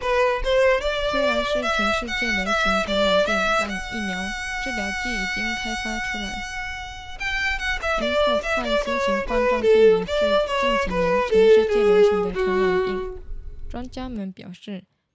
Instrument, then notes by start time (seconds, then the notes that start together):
violin
0.01 B4
0.44 C5
0.80 D5
1.62 E5
2.07 F#5
2.45 E5
2.87 D5
3.26 E5
3.68 F#5
7.19 G5
7.58 F#5
7.82 E5
8.01 D5
8.42 E5
8.64 D5
8.85 C#5
9.28 B4
9.62 A4
10.07 D5
10.46 C#5
10.90 B4
11.29 A4
11.69 G#4
12.34 F#4